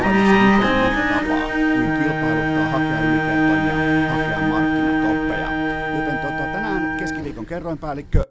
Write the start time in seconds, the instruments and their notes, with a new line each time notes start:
0.00 cello G3 G4, oboe D#5, clarinet A#5
0.60 cello C4 D#4, clarinet G#5
0.94 cello D4
1.25 cello D#4, oboe A#4, clarinet G5
1.85 cello D#3